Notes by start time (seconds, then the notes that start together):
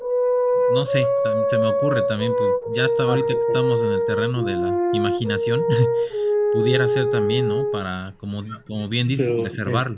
0.00 B4
0.85 C#5
2.17 B4
2.61 A#4
4.35 F4
5.24 A#4
6.10 G#4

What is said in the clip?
No sé, se me ocurre también, pues ya hasta ah, ahorita que estamos en el terreno de la imaginación, pudiera ser también, ¿no? Para, como, como bien dices, preservarlo.